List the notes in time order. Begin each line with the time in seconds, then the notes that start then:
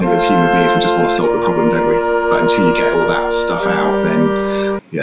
0.00 A3 F4 C5 F5
1.20 A#3 A#4 D5
3.59 G3 G4